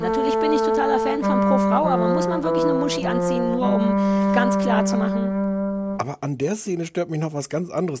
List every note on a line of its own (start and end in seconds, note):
0.00 1.18 A3
1.20 1.80 G3
1.82 2.41 F3
2.41 3.00 E3
3.00 3.60 F3
3.60 5.99 G3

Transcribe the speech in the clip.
Natürlich bin ich totaler Fan von pro Frau, aber muss man wirklich eine Muschi anziehen, nur um ganz klar zu machen, aber an der Szene stört mich noch was ganz anderes.